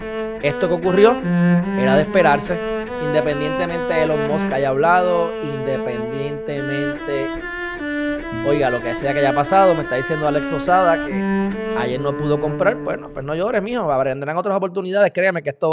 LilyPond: \new Staff \with { instrumentName = "cello" } { \time 4/4 \tempo 4 = 146 a4 b4 c'4 f4 | g4 gis4 a4 b4 | c'4 b4 a8 g8 a4~ | a1 |
d'4 e'4 f'4 d'4 | e'4 f'8 e'8 d'4 e'4 | f'4 cis'4 d'4 g4 | a4 d2. | }